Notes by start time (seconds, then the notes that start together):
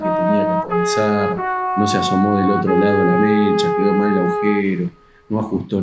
0.00 D#4
0.70 G#4
1.36 F#4
2.66 G#4